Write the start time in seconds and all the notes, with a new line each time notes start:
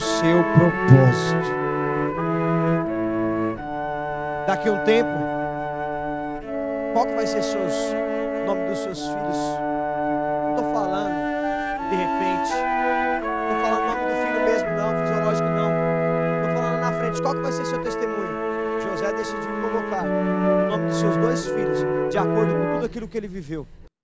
0.00 A3 E4 A4 C#5
0.34 G#3
0.70 F#3 F#4
1.10 E3
1.40 D3 B4
2.15 E3 E4 G#4
2.84 A2 A4 C#5
3.56 D3 D4 F#5
6.41 A3 C#4 E5
8.92 D3 D4 F#5
11.06 D4
11.42 G5
11.76 C#4 E4 A5
12.49 B3 B4 G5
13.20 A3 C#5 F#5
13.92 B3 D#4 B4
14.32 E5
14.64 E3 B3 G#4
17.13 E4 B4
17.84 A3 A4 C#5
19.27 G#3
19.98 F#3 D4 D5
20.70 E3 E4 C#5
21.42 D3 F#4 B4
22.13 E3 E4 G#4
22.52 D4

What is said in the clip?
seu propósito. Daqui a um tempo, qual que vai ser seus nome dos seus filhos? Não estou falando que de repente Estou falando o nome do filho mesmo, não, fisiológico não. Estou falando na frente. Qual que vai ser seu testemunho? José decidiu colocar o nome dos seus dois filhos de acordo com tudo aquilo que ele viveu.